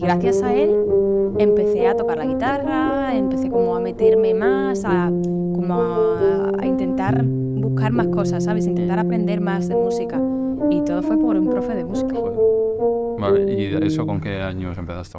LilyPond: \new Staff \with { instrumentName = "tuba" } { \time 4/4 \tempo 4 = 136 f8 g8 gis4 g4 gis4 | ais4 c'8 cis'8 dis'8 cis'8 c'4 | ais4 a4 g4 f4~ | f4 ais8 a8 g4 c'4 |
c2 f2~ | f2 ais4 c'4 | d'4 dis'4 b4 c'8 ais8 | a4 ais4 g4 dis4 | }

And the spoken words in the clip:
gracias a él empecé a tocar la guitarra, empecé como a meterme más, a como a, a intentar buscar más cosas, ¿sabes? Intentar aprender más de música. Y todo fue por un profe de música. Joder. Vale, ¿y eso con qué años empezaste